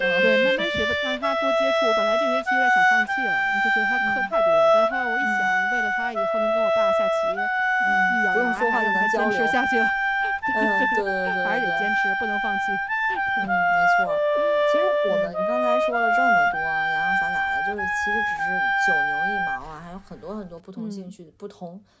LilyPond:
\new Staff \with { instrumentName = "clarinet" } { \time 4/4 \tempo 4 = 98 c''4 d''4 e''2 | fis''4 g''2 e''4 | fis''2 e''2 | fis''2 a''4 g''4~ |
g''4 a''4 g''2~ | g''4 a''8 g''8 f''4 d''4~ | d''4 dis''4 f''4 g''4~ | g''4 gis''4 g''2 | }